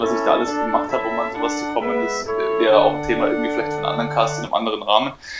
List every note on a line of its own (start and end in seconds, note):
0.00 0.44 A3
0.00 0.46 C#4
0.00 0.44 E4
0.00 0.90 A4
0.44 0.89 D4
0.44 1.78 A4
0.89 1.35 C#4
0.89 1.33 E4
0.89 1.34 E5
1.33 1.78 D4
1.33 1.79 D4
1.33 1.79 F#5
1.79 2.24 G#3
1.79 2.25 B3
1.79 2.25 B4
1.79 2.25 E5
2.24 2.68 A3
2.24 2.69 E4
2.24 4.47 A4
2.24 2.70 C#5
2.68 3.13 D3
2.68 4.47 D4
2.68 4.47 F#5
3.14 3.58 D4
3.58 4.47 D3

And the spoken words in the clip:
Was ich da alles gemacht habe, um an sowas zu kommen, das wäre auch ein Thema irgendwie vielleicht für einen anderen Cast in einem anderen Rahmen.